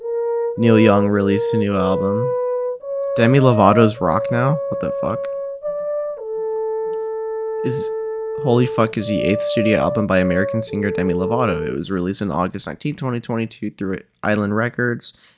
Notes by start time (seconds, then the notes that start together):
0.00 A#4
0.55 B4
1.12 A#4
1.67 B4
2.80 C#5
3.35 D#5
3.93 C#5
5.62 D5
6.17 A4
8.98 D5
10.10 C#5
10.67 A4